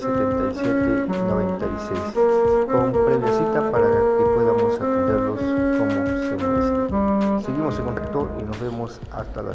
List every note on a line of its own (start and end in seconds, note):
0.00 0.53 C4
0.54 1.07 C#4
1.07 1.59 F#3
1.59 2.12 G#3
2.14 2.66 A#3
2.66 2.92 C4
2.92 3.18 A#3
3.20 3.72 A3
3.72 4.79 A#3
4.79 5.32 C4
5.33 6.39 C#4
6.39 6.90 C4
6.90 7.41 G3
7.41 8.48 G#3